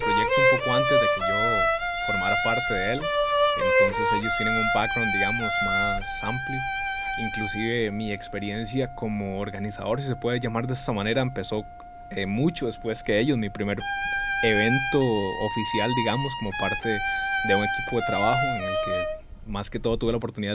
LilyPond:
\new Staff \with { instrumentName = "violin" } { \time 4/4 \tempo 4 = 100 ais'8 c''8 d''4 e''4 f''4~ | f''4 d''4 c''8 ais'8 f''4 | g''4 f''4 g''2~ | g''4 f''2.~ |
f''1~ | f''2. g''4~ | g''4 ais''2~ ais''8 gis''8 | g''2 f''4 dis''4 | }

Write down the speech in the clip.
proyecto un poco antes de que yo formara parte de él. Entonces ellos tienen un background, digamos, más amplio. Inclusive mi experiencia como organizador, si se puede llamar de esta manera, empezó eh, mucho después que ellos. Mi primer evento oficial, digamos, como parte de un equipo de trabajo en el que más que todo tuve la oportunidad